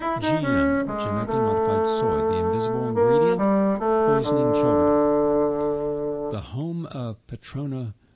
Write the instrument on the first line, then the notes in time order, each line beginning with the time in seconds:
bassoon
0.00 E4
0.21 D#4
0.42 C#4
0.87 G#3
1.26 A3
2.94 A#3
3.37 G3
3.79 A3
4.22 D3